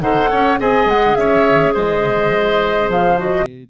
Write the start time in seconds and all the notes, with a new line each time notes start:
0.00 D#4 A4 C5 F#5
0.30 C#4 C#5
0.58 C4 G#4 D#5 G#5
0.85 G#3 F#5
1.14 C#4 C#5 E5
1.73 G#3 C5 D#5
2.88 F3 F5
3.17 F#4 D#5